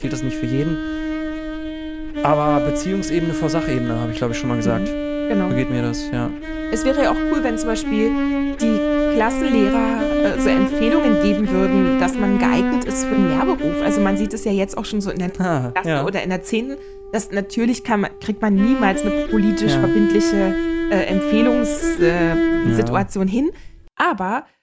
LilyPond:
\new Staff \with { instrumentName = "viola" } { \time 4/4 \tempo 4 = 84 dis'2. d'4 | dis'2 d'2~ | d'4 dis'2 cis'4 | d'4 c'4 d'8 c'8 d'4 |
c'4 b4 c'4 d'4 | g'1~ | g'2 c'8 d'8 e'4~ | e'4. d'4 e'16 f'16 e'4 | }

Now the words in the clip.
gilt das nicht für jeden, aber Beziehungsebene vor Sachebene, habe ich glaube ich schon mal gesagt. Genau. So geht mir das, ja. Es wäre ja auch cool, wenn zum Beispiel die Klassenlehrer äh, so Empfehlungen geben würden, dass man geeignet ist für einen Lehrberuf. Also man sieht es ja jetzt auch schon so in der Ah, Klasse ja. oder in der Zehnten, dass natürlich kann kriegt man niemals eine politisch Ja. verbindliche äh, Empfehlungssituation Situation hin. Aber